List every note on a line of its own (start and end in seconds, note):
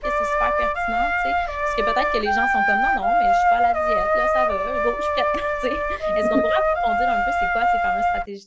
0.02 0.75 D5
0.75 1.47 F5
1.47 2.22 D5
2.24 2.99 G5
3.01 3.74 F5
3.74 4.49 D#5
4.49 5.99 D5
5.99 6.74 D#5
6.75 8.25 F5